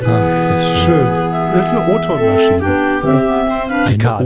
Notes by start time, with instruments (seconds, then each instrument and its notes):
0.00 tuba E3, clarinet B3 B4, viola G#4
1.31 clarinet E5
2.16 tuba A3, clarinet C4, viola A4
2.59 clarinet D4 G5, viola G4
2.66 tuba B3
3.01 clarinet C4 E5, tuba C4
3.26 clarinet B3
3.45 clarinet C4, viola C5
3.67 clarinet D4 F5, viola B4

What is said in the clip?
Ach, ist das schön. Schön. Ist eine O-Ton-Maschine. Ne? Eine